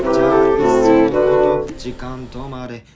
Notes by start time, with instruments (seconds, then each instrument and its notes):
0.00 bassoon C3, horn E4, viola G4, flute B4
0.30 flute A4
0.58 bassoon A2, horn C4, viola F#4
0.84 viola E4
1.10 bassoon D3, horn D4, viola F#4, flute B4